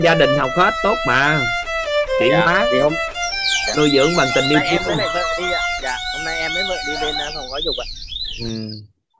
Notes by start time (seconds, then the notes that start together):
0.00 D5
0.43 E5
1.23 F5
1.65 E5
1.85 D5
2.07 C5
2.47 D5
2.89 E5
3.14 F5
3.30 G5
3.74 F5
4.99 E5
5.40 F5
5.82 F#5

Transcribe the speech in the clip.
gia đình học hết tốt mà chuyển dạ. hóa thì hôm nuôi dưỡng bằng tình hôm yêu nay em thương với lại vợ đi ạ. Dạ hôm nay em với vợ đi bên uh, phòng giáo dục ạ. Ừ.